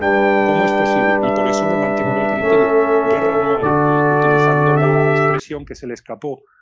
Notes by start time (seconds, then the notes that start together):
0.00 G3 D4 B4 G5
1.22 E5
2.39 A3 C#4 A4
3.62 D3 F#4 D5
4.76 G4 E5